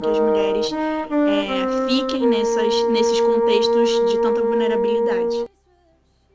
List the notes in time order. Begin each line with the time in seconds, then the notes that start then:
0.00 D#3
0.70 D#4
1.09 D4
1.47 C4
2.20 A#3